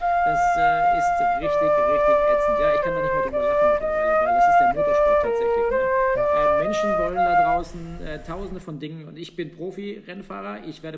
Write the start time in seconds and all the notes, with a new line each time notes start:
0.00 F5
1.42 D5
2.82 C5
3.32 D5
3.79 D#5
4.26 F5
4.75 D5
5.23 A#4
5.70 C5
6.16 D5
6.62 D#5
7.14 F5